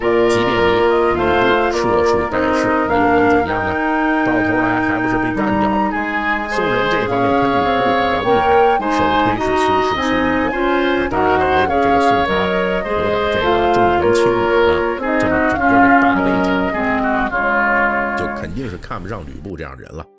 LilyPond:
<<
  \new Staff \with { instrumentName = "flute" } { \time 4/4 \tempo 4 = 104 d''4. dis''8 f''4 d''4 | dis''4 f''4 g''2~ | g''4~ g''16 ais''4 gis''4.~ gis''16~ | gis''16 f''2 g''4 gis''8.~ |
gis''16 ais''4 gis''2 fis''8.~ | fis''16 f''4 dis''2 f''8.~ | f''16 cis''4.~ cis''16 dis''4 f''4 | dis''2 cis''2 | }
  \new Staff \with { instrumentName = "oboe" } { \time 4/4 ais'2 c''4 ais'4~ | ais'1~ | ais'2~ ais'16 gis'4 c''8.~ | c''16 cis''2. c''8.~ |
c''16 dis''2 c''4 ais'8 c''16~ | c''16 cis''2 c''4.~ c''16~ | c''16 ais'4.~ ais'16 gis'8 fis'8 f'4 | ais'4 gis'8 fis'8 f'2 | }
  \new Staff \with { instrumentName = "clarinet" } { \time 4/4 f'1 | dis'4 d'4 dis'2~ | dis'2.~ dis'16 gis'8.~ | gis'2~ gis'16 ais'4 dis'8.~ |
dis'16 fis'4 dis'4 f'4 fis'8.~ | fis'16 gis'4 ais'4 gis'4 f'8.~ | f'2 dis'4 cis'4~ | cis'4 c'4 gis2 | }
  \new Staff \with { instrumentName = "bassoon" } { \time 4/4 ais,4 ais4 a4 ais4 | c'4 ais4 dis'2~ | dis'4~ dis'16 g4 gis4.~ gis16~ | gis16 cis'4 c'4 ais4 gis8.~ |
gis16 dis'4 c'4 cis'4 dis'8.~ | dis'16 cis'4 fis4 gis4 a8.~ | a16 ais4.~ ais16 c'4 cis'4 | fis4 gis4 cis2 | }
>>